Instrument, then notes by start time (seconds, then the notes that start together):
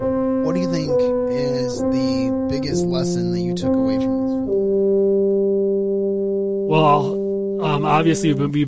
tuba
0.00 C4
0.87 B3
1.77 C4
2.70 F3
3.61 C4
4.46 G3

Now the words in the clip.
what do you think is the biggest lesson that you took away from this film? Well, um, obviously we've